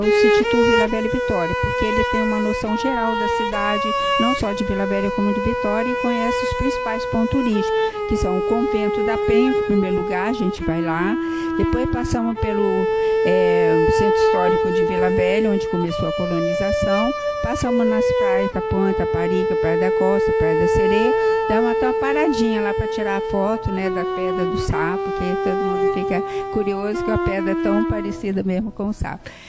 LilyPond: \new Staff \with { instrumentName = "violin" } { \time 4/4 \tempo 4 = 68 gis'8 ais'8 b'2 ais'4 | cis''4 b'2.~ | b'8 a'8 gis'2. | e'2 a'2~ |
a'2 d''2 | b'4 a'2.~ | a'2. fis'4 | g'2~ g'8 f'8 e'4 | }